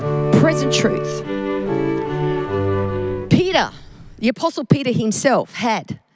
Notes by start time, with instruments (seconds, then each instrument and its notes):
0.00 double bass D3, viola A3 F#4, flute D5
1.23 double bass G3, viola G3 D4, flute B4
1.65 double bass C#3, viola E4, flute A4
2.04 double bass D3, viola F#3 D4
2.46 double bass G2, viola G3, flute B4
2.88 viola F#3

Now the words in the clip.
Present truth. Peter, the Apostle Peter himself, had